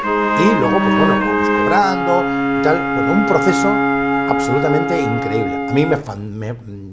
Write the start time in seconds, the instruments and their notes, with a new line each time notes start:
0.00 cello G#3, saxophone D#4, clarinet G#4, trumpet C5
0.61 cello G3, clarinet D#4, trumpet C#5
1.20 cello G#3, saxophone G#4, trumpet C5
1.80 cello C#3, clarinet C#4, trumpet F5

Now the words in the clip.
Y luego, pues bueno, lo vamos cobrando y tal. Bueno, un proceso absolutamente increíble. A mí me, me,